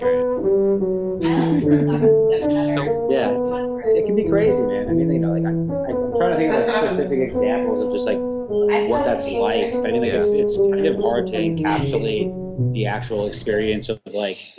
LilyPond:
\new Staff \with { instrumentName = "tuba" } { \time 4/4 \tempo 4 = 148 b4 g4 fis4 e4 | d4 a4 d'4 ais4 | b4. a8 gis8 e8 b4 | e2 cis'8 b8 ais4~ |
ais4 fis4 b2~ | b4 gis4 cis'4 ais4 | b8 ais8 gis4 g4 gis8 fis8 | e8 dis8 cis4 fis4 b,4 | }